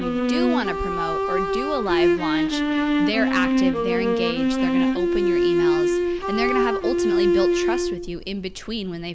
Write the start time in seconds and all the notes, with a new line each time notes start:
0.00 B3
0.63 G4
1.88 F4
2.18 D#4
2.50 D4
3.12 C4
3.73 A#3
4.34 C4
4.95 F4
6.21 G4
6.81 F4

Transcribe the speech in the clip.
you do want to promote or do a live launch, they're active, they're engaged, they're going to open your emails, and they're going to have ultimately built trust with you in between when they